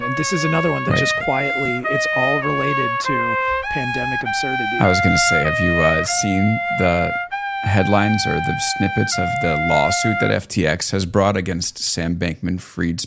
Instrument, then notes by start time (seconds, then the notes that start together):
trumpet
0.00 C#5
0.90 D#5
1.21 F5
1.83 D#5
2.42 C#5
3.04 C5
3.62 G#5
4.25 G5
4.84 F5
5.44 D#5
6.07 F5
7.30 G5
9.11 F5